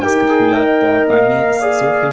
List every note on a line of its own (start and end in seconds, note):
0.00 1.07 D#4
0.00 0.29 G4
0.00 0.55 A#4
0.00 1.05 G5
0.29 0.54 G#4
0.54 1.59 A#4
0.54 1.60 D#5
1.07 2.11 A#3
1.07 2.11 F5
1.60 2.11 G#4
1.60 2.11 D5